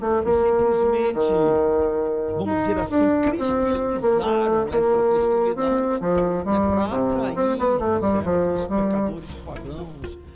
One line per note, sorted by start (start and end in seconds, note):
0.00 0.22 A3
0.24 1.13 A#3
1.14 2.44 D#3
2.44 2.89 D#4
2.89 3.34 D4
3.38 4.01 C4
4.01 4.21 A#3
4.21 4.65 A3
4.71 5.55 A#3
5.55 6.00 C4
6.00 6.44 F3
6.44 6.89 G3
6.89 7.34 C3
7.35 7.57 C4
7.58 7.79 B3
7.79 8.00 A3
8.00 8.22 G3
8.24 8.68 F3
8.68 9.13 G3